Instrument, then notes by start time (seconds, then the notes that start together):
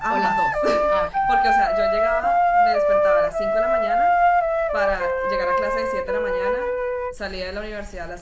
flute
0.00 A5
0.53 D5
1.13 G5
1.65 E5
2.21 F5
2.73 D5
3.32 E5
3.88 F5
4.41 E5
4.68 D5
4.99 C5
6.06 B4